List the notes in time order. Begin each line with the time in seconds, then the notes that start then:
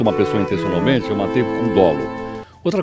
0.00 D3 F#4 A4 B4
0.50 E3 E4 G#4
0.73 D4
0.96 A2 C4 E4 A4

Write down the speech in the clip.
uma pessoa intencionalmente, eu matei com dolo. Outra